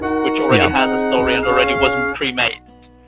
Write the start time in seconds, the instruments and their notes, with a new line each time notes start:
0.00 tuba D#4, trombone F#4, horn A#4, trumpet F#5
0.71 tuba C4, trombone D#4, horn G#4
1.42 tuba C#4, trombone C#4, trumpet F5